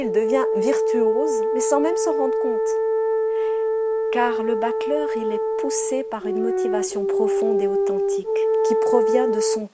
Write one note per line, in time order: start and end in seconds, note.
0.00 6.20 A4
6.20 6.89 F#4
6.90 8.24 G4
8.24 9.62 A4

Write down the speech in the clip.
il devient virtuose, mais sans même s'en rendre compte. Car le battleur, il est poussé par une motivation profonde et authentique qui provient de son